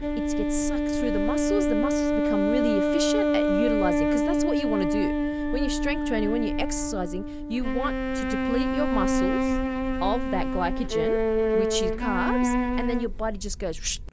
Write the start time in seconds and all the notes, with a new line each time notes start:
0.00 D4
7.62 C4
10.89 A3
11.99 B3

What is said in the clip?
it gets sucked through the muscles. The muscles become really efficient at utilizing because that's what you want to do. When you're strength training when you're exercising you want to deplete your muscles of that glycogen which is carbs and then your body just goes whoosh.